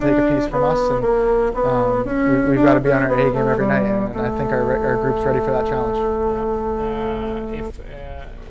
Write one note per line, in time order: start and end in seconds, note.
0.00 0.50 D4
0.51 1.01 B3
1.01 1.52 A#3
1.54 2.05 B3
2.05 2.55 C#4
2.55 2.80 D4
2.83 3.07 C#4
3.07 3.33 B3
3.33 3.58 A3
3.58 4.09 G3
4.13 7.70 A3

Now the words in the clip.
take a piece from us, and um, we, have got to be on our A game every night. And, and I think our, our group's ready for that challenge. Yeah. Uh, if uh,